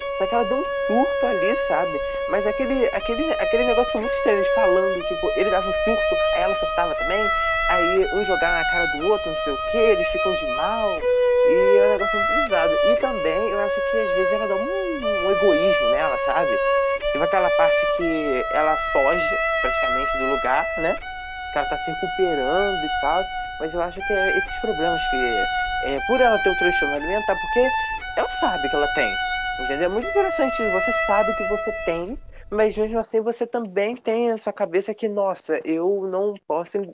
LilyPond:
\new Staff \with { instrumentName = "violin" } { \time 4/4 \tempo 4 = 60 cis''2. dis''4 | cis''4 dis''2 e''4 | fis''4 dis''2 b'4 | e''8 d''8 cis''2 d''4 |
cis''4 d''4 e''2~ | e''4 fis''2. | g''8 fis''4. g''4 a''4 | fis''2 e''2 | }